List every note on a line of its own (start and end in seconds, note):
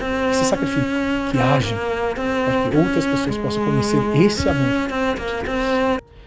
0.00 0.54 C4
0.54 1.34 C#4
1.34 1.61 C4
1.62 2.16 A#3
2.16 2.71 C4
2.74 3.28 C#4
3.28 4.36 G#3
4.36 4.89 C#4
4.89 5.16 C4
5.17 5.44 A#3
5.46 5.99 C4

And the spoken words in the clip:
que se sacrificam, que agem, para que outras pessoas possam conhecer esse amor de Deus.